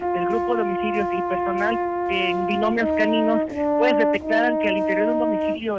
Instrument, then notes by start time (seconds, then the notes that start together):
horn
0.00 F4
2.78 D#4
3.49 D4
4.19 D#4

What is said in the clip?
del Grupo de Homicidios y personal en binomios caninos, pues detectaran que al interior de un domicilio